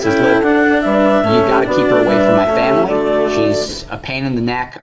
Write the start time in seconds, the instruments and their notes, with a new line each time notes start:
0.00 bassoon C#4, cello E4, horn A4, clarinet G5
0.42 bassoon D4, cello D4, clarinet F#5
0.81 bassoon G3, horn B4, clarinet E5
1.23 bassoon A3, cello C#4, horn A4
1.46 horn G4
1.62 bassoon B3, cello D4, horn F#4, clarinet D5
1.89 bassoon A3
2.05 bassoon G3, horn B4, clarinet E5
2.45 bassoon A3, cello C#4, horn A4
2.66 horn G4
2.86 bassoon D3, cello A3, horn F#4, clarinet D5